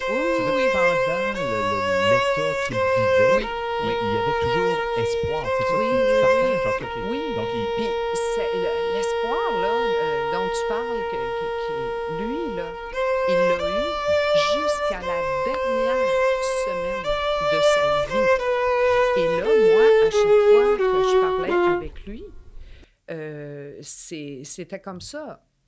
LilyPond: \new Staff \with { instrumentName = "violin" } { \time 4/4 \tempo 4 = 88 c''2 cis''2 | c''4 ais'2. | c''2 ais'2~ | ais'1~ |
ais'2. c''4 | d''2 c''2~ | c''4 d''4. c''8 b'4~ | b'8 a'4 gis'4 fis'4 f'8 | }